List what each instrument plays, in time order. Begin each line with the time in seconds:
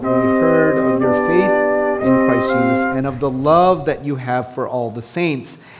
0.00 tuba C4, trombone C4, horn G4, trumpet D#5
0.99 tuba B3, trombone D4, trumpet D5
1.99 trombone C4, tuba C4, trumpet D#5
2.48 trumpet F5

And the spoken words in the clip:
We heard of your faith in Christ Jesus and of the love that you have for all the saints.